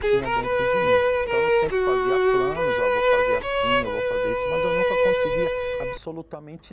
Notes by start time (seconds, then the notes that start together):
0.01 G#4
0.24 A#4
0.43 B4
1.26 A#4
1.71 F#4
2.55 B4
3.42 C#5
3.84 B4